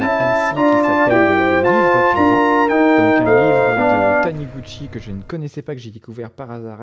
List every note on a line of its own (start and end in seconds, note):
0.00 0.55 C#4
0.00 0.55 E4
0.00 0.55 E5
0.00 0.54 A5
0.55 1.09 D4
0.55 1.09 F4
0.55 1.35 D5
0.55 0.82 A#5
0.83 1.09 A5
1.09 1.61 E4
1.09 1.64 G4
1.09 1.63 G5
1.37 2.14 C5
1.61 2.15 F4
1.61 2.69 F4
1.61 2.15 A5
2.14 2.69 D4
2.14 3.21 A#4
2.14 2.68 A#5
2.68 3.22 D#4
2.68 3.76 D#4
2.68 3.22 G5
3.25 3.76 A3
3.25 3.76 C5
3.25 4.32 F5
3.76 4.30 B3
3.76 4.31 D4
3.76 4.30 D5